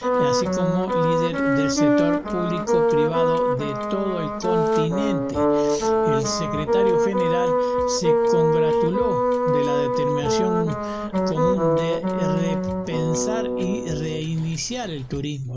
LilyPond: \new Staff \with { instrumentName = "bassoon" } { \time 4/4 \tempo 4 = 135 b4 fis4 b4 cis'4 | d'4 gis4 ais4 b4 | gis2 a4 cis4 | d4 a4 gis4 ais4 |
b2 ais2 | b2. a4 | gis4 fis8 b8 e4 fis4~ | fis4 b,2. | }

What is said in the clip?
así como líder del sector público-privado de todo el continente. El secretario general se congratuló de la determinación común de repensar y reiniciar el turismo.